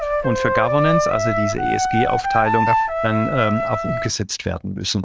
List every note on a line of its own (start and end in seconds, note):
0.00 0.22 D5
0.23 0.67 C5
0.67 1.10 D5
1.10 1.54 E5
1.56 2.22 F#5
2.23 2.44 G5
2.44 2.87 A5
2.87 4.09 E5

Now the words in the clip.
und für Governance, also diese ESG-Aufteilung, ja. dann ähm, auch umgesetzt werden müssen.